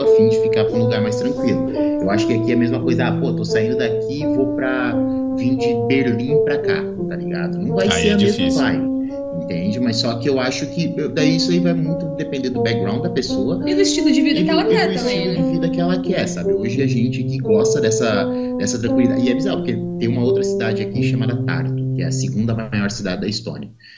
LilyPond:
\new Staff \with { instrumentName = "tuba" } { \time 4/4 \tempo 4 = 86 a4 b4 c'8 d'8 e'4 | e4 a4 d'4 c'4 | ais4 a8 g8 f4 ais4 | c'4 cis'2. |
c'4 cis'4 ais4 c'8 d'8 | dis'4 a8 b8 c'4 f8 g8 | c4 a4 b4 c'4 | f4 g4 c2 | }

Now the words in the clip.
afim de ficar para um lugar mais tranquilo. Eu acho que aqui é a mesma coisa, ah, pô, tô saindo daqui e vou para vir de Berlim para cá, tá ligado? Não vai Aí ser é a difícil. mesma vibe entende? Mas só que eu acho que daí isso aí vai muito depender do background da pessoa e do estilo de vida que do, ela quer do também, estilo né? de vida que ela quer, sabe? Hoje a gente que gosta dessa dessa tranquilidade e é bizarro porque tem uma outra cidade aqui chamada Tartu, que é a segunda maior cidade da Estônia.